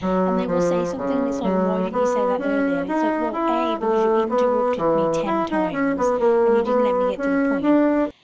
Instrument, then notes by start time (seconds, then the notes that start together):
bassoon
0.01 F#3
0.46 F3
0.97 C#3
1.42 F#3
1.92 B3
2.38 C#4
2.87 D#4
3.32 E4
3.80 A3
4.29 B3
4.77 E3
5.25 E4
5.50 D#4
5.72 C#4
5.97 B3
6.19 A#3
6.64 B3
7.17 C#4
7.61 D4